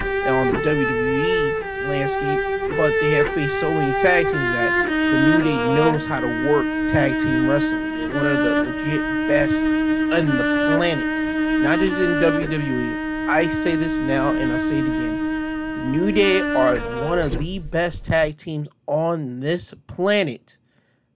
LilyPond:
\new Staff \with { instrumentName = "cello" } { \time 4/4 \tempo 4 = 111 g'4 a'2 g'4~ | g'4 a'4 g'2 | f'4 dis'4 ais4 dis'4~ | dis'2. d'4 |
dis'2. d'4 | dis'2 d'4 dis'4~ | dis'1~ | dis'2 d'4 ais4 | }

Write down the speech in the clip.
and on the WWE landscape. But they have faced so many tag teams that the New Day knows how to work tag team wrestling. They're one of the legit best on the planet, not just in WWE. I say this now and I'll say it again. The New Day are one of the best tag teams on this planet.